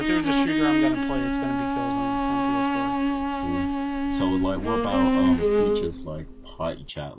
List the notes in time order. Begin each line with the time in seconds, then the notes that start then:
0.00 D#4
0.23 C#4
0.47 D#4
0.94 C#4
4.65 A#3
4.90 C4
5.38 G#3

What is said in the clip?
if there's a shooter I'm gonna play, it's gonna be Killzone on PS4. Cool. So, like, what about um features like party chat?